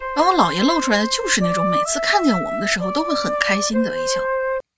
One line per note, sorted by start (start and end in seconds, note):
0.00 1.38 C5
1.39 1.85 D5
1.85 2.77 E5
2.79 3.71 D5
3.73 4.60 C5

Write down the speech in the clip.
然后姥爷露出来的就是那种每次看见我们的时候都会很开心的微笑。